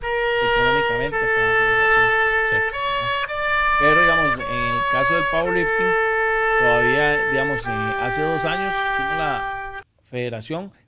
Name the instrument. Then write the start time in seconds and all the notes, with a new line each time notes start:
oboe
0.02 A#4
1.11 A4
2.72 C#5
3.27 D5
4.38 C#5
5.44 A4
7.64 G4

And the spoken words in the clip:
económicamente a cada federación. Sí. ¿verdad? Pero, digamos, en el caso del powerlifting, todavía, digamos, eh, hace dos años fuimos la federación